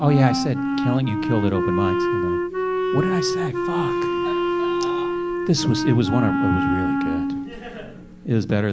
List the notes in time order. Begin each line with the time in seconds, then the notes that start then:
0.00 C4
0.50 C#4
1.00 D#4
1.50 F4
2.50 F#4
3.51 F4
5.52 D#4
6.00 C#4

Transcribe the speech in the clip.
Oh, yeah, I said killing. You killed at open mics, and I. What did I say? Fuck. This was. It was one of. It was really good. It was better